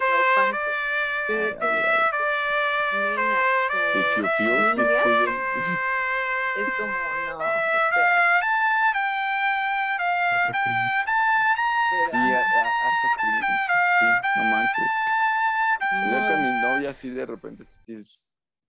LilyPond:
\new Staff \with { instrumentName = "trumpet" } { \time 4/4 \tempo 4 = 114 c''4 d''2 e''4 | d''2 c''4 d''4 | e''4 d''4 c''2~ | c''2 e''4 f''4 |
a''4 g''2 f''4 | g''4 a''4 ais''4 a''4 | ais''4 a''8 g''8 f''4 g''4 | a''2 g''2 | }